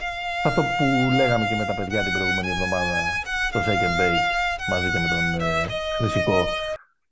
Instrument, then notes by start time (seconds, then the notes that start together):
violin
0.00 F5
1.89 F#5
2.43 G#5
3.25 F#5
3.51 F5
4.58 F#5
5.39 E5
5.69 D#5